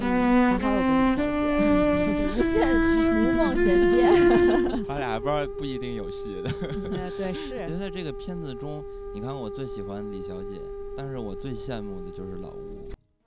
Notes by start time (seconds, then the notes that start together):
0.00 B3
0.60 C4
1.17 D4
2.38 E4
3.55 F4
4.70 G4